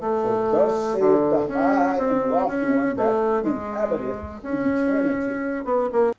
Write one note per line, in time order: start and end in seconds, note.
0.00 0.98 A3
0.99 1.47 D3
1.47 1.96 C#4
1.97 2.46 C4
2.46 2.95 C#4
2.96 3.43 A3
3.43 4.41 G#3
4.42 5.64 C#4
5.64 5.89 B3
5.92 6.13 A#3